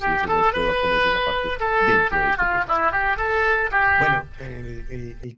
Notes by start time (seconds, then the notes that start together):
0.00 G4
0.27 A4
0.53 B4
1.59 A4
2.10 G4
2.37 F4
2.68 E4
2.91 G4
3.17 A4
3.71 G4